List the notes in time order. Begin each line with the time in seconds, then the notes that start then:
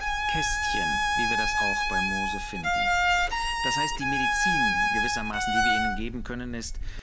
0.00 G#5
2.63 F5
3.30 A#5
4.00 G#5
5.32 F#5